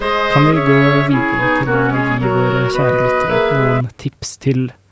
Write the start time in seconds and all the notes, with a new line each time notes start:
0.00 G#3 G#4 C5 D#5
0.51 C#4 C#5 E5
1.09 E4 G#4 C#5
1.37 B3 D#4
1.66 A#3 C#4 F#4
1.90 G#3 G#4
2.19 F#3 F#4 A#4
2.71 B3 B4 D#5
3.27 A#3 G#4 E5
3.56 G#3